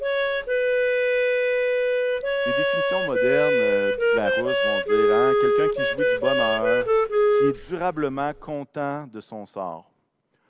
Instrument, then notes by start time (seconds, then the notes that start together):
clarinet
0.00 C#5
0.46 B4
2.22 C#5
3.12 B4
3.98 A#4
4.22 C5
4.44 C#5
4.86 G#4
5.75 C#5
5.98 B4
6.21 C#5
6.62 B4
6.85 A4
7.09 G#4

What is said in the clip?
Les définitions modernes euh, du Larousse vont dire hein, quelqu'un qui jouit du bonheur, qui est durablement content de son sort.